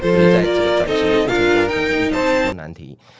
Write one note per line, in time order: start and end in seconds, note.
0.00 0.43 F3
0.00 0.84 F4
0.00 0.42 A4
0.00 0.42 C5
0.42 0.85 A#3
0.42 0.84 A#4
0.42 0.86 D5
0.86 1.28 C4
0.86 1.26 D#4
0.86 1.28 A4
0.86 1.28 D#5
1.26 1.70 D4
1.26 1.68 F4
1.26 2.12 A#4
1.26 1.68 F5
1.68 2.52 D#4
1.68 2.12 D#4
1.68 2.10 G5
2.12 2.52 C4
2.12 2.52 C5
2.12 2.52 A5